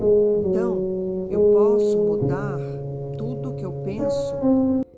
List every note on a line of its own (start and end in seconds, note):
0.00 0.42 G#3
0.42 1.30 F#3
1.32 2.20 G#3
2.21 3.97 C#3
3.98 4.41 C#4
4.41 4.83 C4